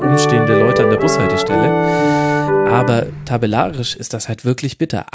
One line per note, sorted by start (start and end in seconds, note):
0.00 0.47 D3
0.00 0.47 F#4
0.00 0.49 A4
0.00 0.98 D5
0.47 0.72 G3
0.47 0.96 G4
0.47 0.99 B4
0.75 0.98 A3
0.98 1.23 G3
0.98 1.48 C#4
0.98 2.46 A4
0.98 1.48 E5
1.23 1.47 F#3
1.48 1.98 E3
1.48 2.97 D4
1.48 2.46 F#5
1.98 2.46 D3
2.46 2.96 G3
2.46 2.95 G4
2.46 2.95 B4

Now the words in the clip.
umstehende Leute an der Bushaltestelle. Aber tabellarisch ist das halt wirklich bitter.